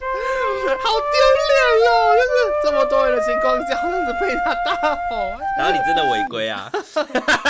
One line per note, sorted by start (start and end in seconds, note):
0.00 0.90 C5
0.92 1.34 D5
1.34 1.78 D#5
1.79 2.24 F5
2.27 3.14 D5
3.14 3.58 D#5
3.58 5.37 F5
5.39 6.27 G5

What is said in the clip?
好丢脸哦！就是这么多人的情况下，这样子被他大吼，然后你真的违规啊，